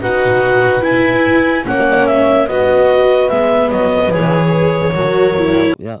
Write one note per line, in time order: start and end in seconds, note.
0.00 0.82 D#4
0.00 0.80 F#4
0.00 1.65 B4
0.00 0.82 F#5
0.80 1.63 E4
0.80 1.65 E4
0.80 1.65 G#5
1.64 2.48 A#3
1.64 2.46 C#4
1.64 2.47 C#5
1.64 2.06 F#5
2.06 2.47 E5
2.47 3.30 B3
2.47 3.30 F#4
2.47 4.94 B4
2.47 3.29 D#5
3.29 3.71 G#3
3.29 4.10 B3
3.29 3.70 E5
3.70 4.10 F#3
3.70 4.11 D#5
4.10 4.92 E3
4.10 4.92 G#4
4.10 5.74 C#5
4.92 5.74 F#3
4.92 5.35 F#4
4.92 5.74 A#4
5.38 5.74 E4